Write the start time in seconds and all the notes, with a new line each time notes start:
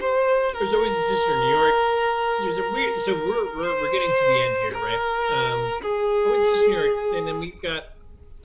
0.00 C5
0.53 A#4
3.63 C5
4.73 A#4
5.82 G#4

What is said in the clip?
there's always a sister in New York. There's a weird. So we're we're we're getting to the end here, right? Um, always sister in New York, and then we've got